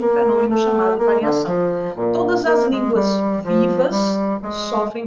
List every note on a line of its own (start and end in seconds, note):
0.00 0.49 A#3
0.49 0.98 A3
0.98 1.21 A#3
1.21 1.45 D3
1.46 1.95 F3
1.95 2.44 A#2
2.45 2.69 A#3
2.71 2.94 G#3
2.94 3.43 G3
3.44 3.90 F3
3.90 4.39 G3
4.42 4.90 G#3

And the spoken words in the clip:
um fenômeno chamado variação. Todas as línguas vivas sofrem